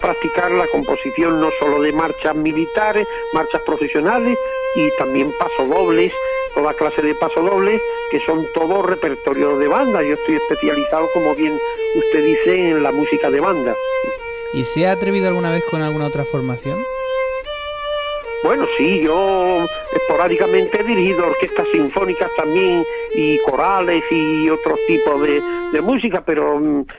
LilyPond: \new Staff \with { instrumentName = "violin" } { \time 4/4 \tempo 4 = 74 ais'4 c''2 ais'4~ | ais'4 c''4. ais'8 a'8 c''8 | ais'2.~ ais'8 c''8~ | c''8 ais'8 d''8 c''8 ais'8 a'4 ais'8~ |
ais'8 c''4 ais'2~ ais'8~ | ais'8 c''4 d''4 ais'4 dis''8~ | dis''8 c''8 a'8 ais'8 c''8 gis'8 ais'4~ | ais'8 a'8 ais'4. a'8 f'4 | }